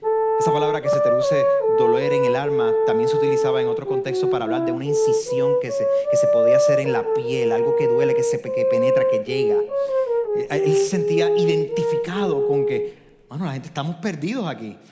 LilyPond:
\new Staff \with { instrumentName = "horn" } { \time 4/4 \tempo 4 = 149 a'2 d''4 cis''4 | a'4 b'4 a'2~ | a'4. g'8 fis'4 e'4 | a'4 b'4 cis''4 d''4~ |
d''4 ais'8 a'8 ais'2~ | ais'4 c''2 gis'4 | cis''8 c''8 ais'8 gis'8 g'4 gis'4~ | gis'4 ais'4 gis'2 | }